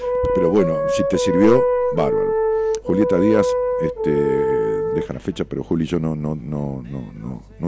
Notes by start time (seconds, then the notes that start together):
0.00 B4
0.56 C#5
1.12 B4
1.95 A4
2.84 B4
3.96 A4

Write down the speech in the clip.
Pero bueno, si te sirvió, bárbaro. Julieta Díaz, este, deja la fecha, pero Juli, yo no, no, no, no, no, no